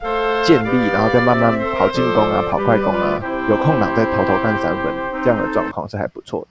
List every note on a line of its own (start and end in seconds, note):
0.00 0.64 A3
0.00 0.63 A4
0.00 0.64 C5
0.00 1.28 F5
0.63 1.28 B3
0.63 1.59 G4
0.63 1.58 D5
1.28 1.92 C4
1.28 1.91 E5
1.58 1.76 A4
1.58 2.54 C5
1.76 1.92 A#4
1.93 2.55 F3
1.93 2.55 A4
1.93 3.21 D5
2.55 3.19 G3
2.55 2.87 G4
2.55 3.20 B4
2.88 3.20 F4
3.20 5.10 C3
3.20 5.09 E4
3.20 5.43 G4
3.20 5.71 C5
5.09 5.71 C4
5.09 5.71 D#4
5.43 5.71 A4